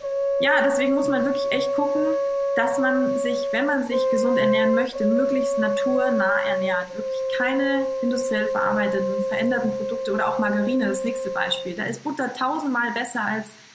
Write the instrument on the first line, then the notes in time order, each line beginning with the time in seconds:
horn
0.00 C#5
3.90 C5
4.92 C#5
6.87 C5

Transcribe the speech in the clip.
ja, deswegen muss man wirklich echt gucken, dass man sich, wenn man sich gesund ernähren möchte, möglichst naturnah ernährt. Wirklich keine industriell verarbeiteten, veränderten Produkte oder auch Margarine, das nächste Beispiel. Da ist Butter tausendmal besser als